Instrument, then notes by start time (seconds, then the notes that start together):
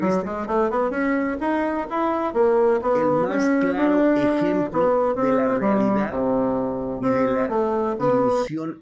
bassoon
0.01 F#3
0.24 G#3
0.47 A3
0.70 B3
0.90 C#4
1.40 D#4
1.90 E4
2.33 A#3
2.81 B3
3.27 C#4
3.76 D4
4.72 B3
5.15 C4
5.60 G3
6.10 C3
7.01 C4
7.49 A3
7.98 B3